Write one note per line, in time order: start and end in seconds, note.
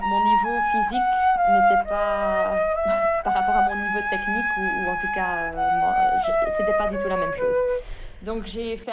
0.00 0.43 A#5
0.43 0.90 G#5
0.91 1.37 F#5
1.37 1.83 F5
1.84 2.75 D#5
2.75 3.21 E5
3.23 3.68 F#5
3.68 5.53 G#5
5.54 6.23 F#5
6.23 6.45 E5
6.45 6.91 D#5
6.92 7.37 C#5
7.37 7.83 B4